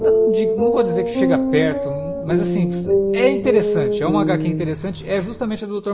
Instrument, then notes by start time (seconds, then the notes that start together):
tuba
0.00 A3
0.57 A#3
1.14 C4
1.69 C#4
2.28 F3
2.86 G3
3.43 G#3
4.03 D#3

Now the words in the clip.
Não, digo, não vou dizer que chega perto, mas assim, é interessante, é uma HQ interessante, é justamente a do Dr.